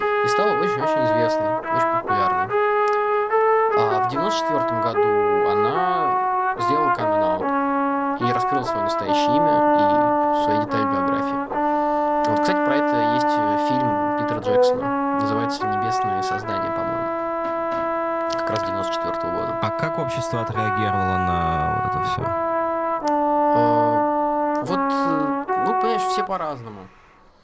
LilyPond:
\new Staff \with { instrumentName = "trombone" } { \time 4/4 \tempo 4 = 73 gis'4 dis'4 e'8 fis'8 gis'4 | a'8 gis'16 fis'16 e'4 gis'4 fis'4 | f'8 dis'8 cis'4 fis'8 e'8 d'4~ | d'4 cis'4 d'2~ |
d'4. b8 cis'4 fis'4 | e'1~ | e'4 fis'2 e'4 | d'2 cis'4 fis'4 | }